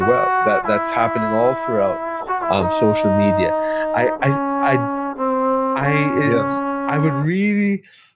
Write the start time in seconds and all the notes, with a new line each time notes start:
0.00 F#4
0.64 E4
2.28 F#4
2.41 E4
2.61 D#4
4.19 C#4
5.16 C4
5.83 C#4